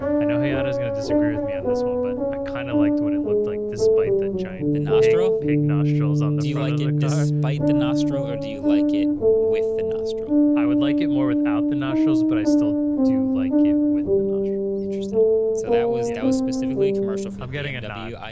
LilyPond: \new Staff \with { instrumentName = "tuba" } { \time 4/4 \tempo 4 = 111 d'4 cis'4 d'8 cis'8 b4 | cis'4 d'4 gis4 a8 g8 | fis8 d8 a4 d2~ | d2 d'4 cis'4 |
d'4 a2 d'4~ | d'2 dis'4 d'4 | c'4 d'4 g2 | a4 ais4 c'4 g4 | }